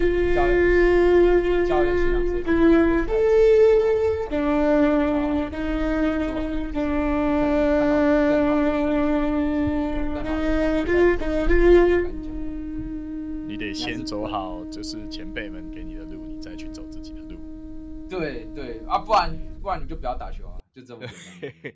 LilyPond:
\new Staff \with { instrumentName = "viola" } { \time 4/4 \tempo 4 = 98 f'1 | e'4 a'2 d'4~ | d'4 dis'2 d'4~ | d'1~ |
d'8. dis'4 f'8 dis'8 f'4 dis'16~ | dis'1~ | dis'1~ | dis'1 | }